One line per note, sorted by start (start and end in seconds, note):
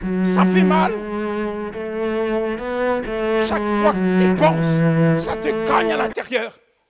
0.02 0.85 F#3
0.85 1.72 G#3
1.73 2.58 A3
2.58 3.02 B3
3.06 3.49 A3
3.49 3.92 G#3
3.92 4.36 F#3
4.36 5.23 E3
5.23 6.09 A3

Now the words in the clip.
Ça fait mal. Chaque fois que tu penses, ça te cogne à l'intérieur.